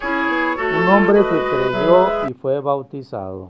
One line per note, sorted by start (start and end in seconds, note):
0.00 0.27 C#4
0.00 0.57 E4
0.00 0.56 G#4
0.00 1.12 C#5
0.27 0.56 B3
0.56 1.40 A3
0.56 0.85 F#4
0.56 1.14 A4
0.86 1.13 F4
1.13 1.70 F#4
1.13 2.28 B4
1.13 1.70 D#5
1.40 1.69 G#3
1.71 2.00 F#3
1.71 2.28 G#4
1.71 2.28 E5
2.00 2.28 G#3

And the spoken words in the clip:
un hombre que creyó y fue bautizado.